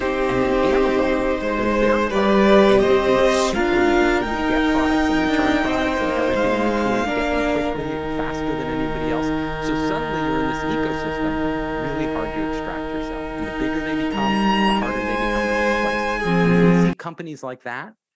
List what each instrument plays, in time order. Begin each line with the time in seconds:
0.00 cello C4, viola D#4, violin G4 C5
1.40 cello G#3, violin C5
2.09 cello G3, viola G4, violin B4 D5
2.79 violin C5 D#5
2.86 cello C4
3.54 cello D4, viola F4, violin A#4 F5
4.20 cello D#4, viola D#4, violin G5
5.28 cello D4
5.65 cello C4, violin C5
5.97 cello A#3
6.35 cello G#3, violin F5
7.05 cello A#3, viola D4, violin A#4
7.75 cello D#3, viola D#4, violin G5
13.42 cello D#4
14.11 cello G3, violin A#5
14.82 cello G#3, violin C5 G#5
16.19 cello F3, viola C4, violin G#4